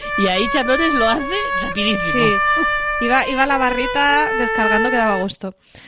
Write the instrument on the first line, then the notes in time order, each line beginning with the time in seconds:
oboe
0.00 D5
0.33 C#5
0.60 D5
1.18 C#5
1.75 D5
3.20 C5
3.48 B4
4.08 A4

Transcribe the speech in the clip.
Y ahí Charlones lo hace rapidísimo. Sí, iba, iba la barrita descargando que daba gusto.